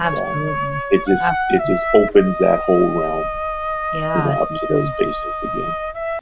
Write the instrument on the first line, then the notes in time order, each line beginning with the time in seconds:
flute
0.02 C#5
1.06 F#5
1.58 E5
2.13 D#5
5.94 E5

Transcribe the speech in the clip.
uh, Absolutely. Uh, it just Absolutely. it just opens that whole realm yeah you know, up to those patients again